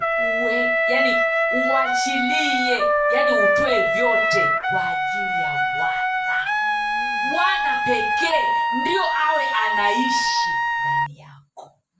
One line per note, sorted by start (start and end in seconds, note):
0.00 1.85 E5
1.85 2.77 F#5
2.79 3.67 D5
3.67 4.59 E5
4.62 6.45 F#5
6.45 8.30 G#5
8.30 11.06 A#5